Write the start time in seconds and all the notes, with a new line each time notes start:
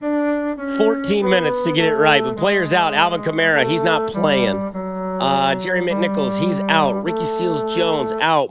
0.01 D4
0.56 C#4
1.20 B3
1.76 A3
2.35 G#3
3.52 A3
4.12 G3
4.72 F#3
5.88 G3
7.04 A3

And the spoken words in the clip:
14 minutes to get it right. But players out. Alvin Kamara, he's not playing. Uh, Jerry McNichols, he's out. Ricky Seals Jones out.